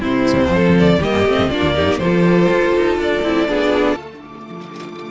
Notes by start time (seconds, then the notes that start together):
0.00 C3 C4 E4 C5
0.49 F3 A4
0.78 D5
0.99 G3 A#3 G4 D#5
1.25 A3 C4
1.49 A#3 D4 F4 D5
1.74 D#4 G4
1.97 F3 F4 A4 C5
2.50 F4
2.76 D#4
2.98 D4 D5
3.23 C4 E4
3.48 B3 D4 G#4